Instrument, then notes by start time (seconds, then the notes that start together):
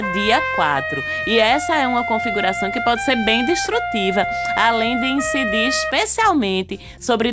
trumpet
0.01 C5
0.74 D#5
1.51 F5
2.95 G5
3.71 F5
5.17 D#5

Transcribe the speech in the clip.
Dia 4. E essa é uma configuração que pode ser bem destrutiva, além de incidir especialmente sobre